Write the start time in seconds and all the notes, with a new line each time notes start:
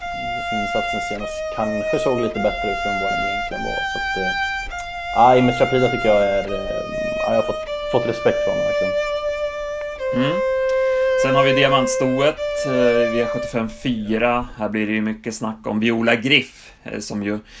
0.00 F5
1.19 D#5
2.34 F5
3.51 G5
4.70 F5
6.48 D#5
7.66 D5
9.98 C5
12.36 D5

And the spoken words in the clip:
insatsen senast kanske såg lite bättre ut än vad den egentligen var. Så att, eh, äh, Image Rapida tycker jag är... Äh, jag har fått, fått respekt för honom verkligen. Mm. Sen har vi diamantstoet, eh, V75 4. Här blir det ju mycket snack om Viola Griff, som ju